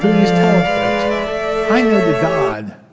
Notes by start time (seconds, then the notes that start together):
0.00 F3 A4 D5 F5
0.64 G#3 B4
1.10 E5
1.25 A3 A4
1.91 C#5
2.23 G4